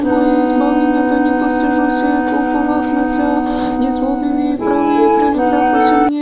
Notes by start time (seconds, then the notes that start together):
0.00 B3 D#4 B4 F#5
4.57 G#3 E4 G#5
4.95 A3
5.33 B3 D#4 F#5
5.71 A4